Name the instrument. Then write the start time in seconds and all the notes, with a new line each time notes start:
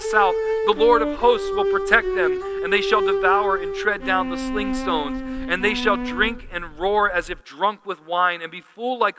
viola
0.00 A4
0.76 D4
1.20 G4
2.00 F#4
2.40 G4
3.99 C4
5.58 B3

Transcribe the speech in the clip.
south. The Lord of hosts will protect them, and they shall devour and tread down the slingstones. And they shall drink and roar as if drunk with wine, and be full like